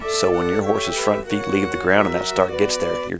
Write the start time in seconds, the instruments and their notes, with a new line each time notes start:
0.00 tuba A3, cello A4, saxophone D5, violin E5
0.33 violin F#5
0.62 cello G4, saxophone C#5, violin E5
0.94 saxophone B4
1.22 tuba A#3, cello F#4, saxophone C#5, violin F#5
1.84 tuba F#3, saxophone A#4, violin E5
2.48 tuba B3, saxophone B4, violin D5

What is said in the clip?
So when your horse's front feet leave the ground and that start gets there, you're